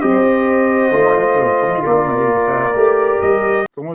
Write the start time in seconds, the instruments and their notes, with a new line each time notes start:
0.00 tuba C4, trombone G4, horn C5, trumpet D#5
0.91 tuba A3, trombone F4
1.84 tuba A#3, horn A#4, trumpet D5
2.75 tuba A3, trombone G4
3.21 tuba G3, trumpet D#5